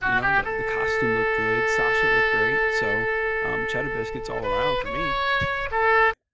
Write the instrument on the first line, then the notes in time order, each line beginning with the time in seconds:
oboe
0.01 F#4
0.21 G4
0.44 A4
4.43 B4
4.84 C#5
5.71 A4